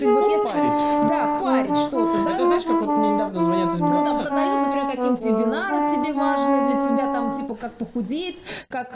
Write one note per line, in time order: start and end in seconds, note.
0.00 0.47 G#4
0.50 1.42 D4
1.42 1.66 C4
1.66 1.89 D4
1.90 2.37 E4
2.37 2.60 F4
2.62 2.83 E4
2.83 3.30 D4
3.32 3.77 E4
3.77 4.24 D4
4.24 4.94 C#4
4.94 5.17 B3
5.17 5.64 A3
5.65 6.11 D4
6.11 7.51 C#4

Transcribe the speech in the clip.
Или вот ну, если... впарить. Да, впарить что-то, да. Это знаешь, как вот мне недавно звонят из. Ну, там продают, например, какие-нибудь вебинары тебе важные для тебя, там, типа, как похудеть, как,